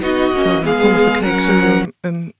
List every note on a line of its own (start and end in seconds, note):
0.00 0.31 B3
0.00 0.33 D#4
0.00 0.64 F#4
0.00 0.64 D#5
0.32 0.63 A#3
0.32 0.62 C#4
0.62 1.25 G#3
0.62 1.23 B3
0.62 1.22 G#4
0.62 1.22 F5
1.22 1.85 F#3
1.22 1.85 C#4
1.22 1.84 A#4
1.22 1.84 F#5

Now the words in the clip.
fóru að komast að kreik sögur um, um